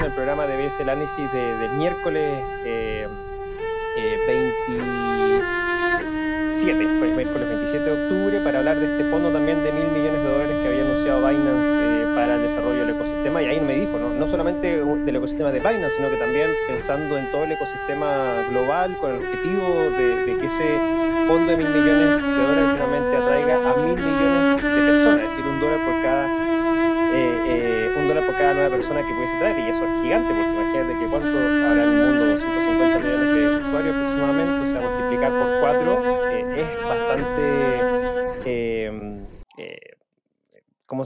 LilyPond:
\new Staff \with { instrumentName = "cello" } { \time 4/4 \tempo 4 = 50 g'2. a'4 | g'8 f'8 dis'4 d'2~ | d'1~ | d'4 a'4 g'2 |
fis'4 e'4 d'8 cis'8 b4 | cis'8 d'8 e'2 fis'4 | e'2 d'4 e'8 d'8 | cis'4 b4. ais8 b4 | }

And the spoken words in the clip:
en el programa de BS el análisis del miércoles 20 7, fue miércoles 27 de octubre, para hablar de este fondo también de mil millones de dólares que había anunciado Binance eh, para el desarrollo del ecosistema. Y ahí me dijo, ¿no? no solamente uh, del ecosistema de Binance, sino que también pensando en todo el ecosistema global con el objetivo de, de que ese fondo de mil millones de dólares finalmente atraiga a mil millones de personas, es decir, un dólar por cada eh, eh, un dólar por cada nueva persona que pudiese traer, y eso es gigante, porque imagínate que cuánto habrá en el mundo, 250 millones de usuarios aproximadamente, o sea, multiplicar por cuatro eh, es bastante, ¿cómo